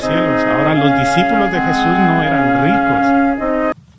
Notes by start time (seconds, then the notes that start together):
0.00 C4 D#4 G#4 D#5
0.74 C#4 F5
1.51 G#3 C4 F#5
2.22 C#3 C#4 F5
2.99 C#4
3.37 C4 D#4 D#5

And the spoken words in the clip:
cielos. Ahora, los discípulos de Jesús no eran ricos.